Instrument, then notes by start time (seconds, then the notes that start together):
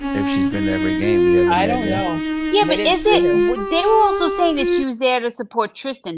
viola
0.00 C#4
0.52 D#4
1.02 F4
1.52 D#4
3.05 F4
3.54 G4
4.58 F4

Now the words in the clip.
If she's been to every game, you have any I don't idea? know. Yeah, They but is it? who. They were also saying that she was there to support Tristan.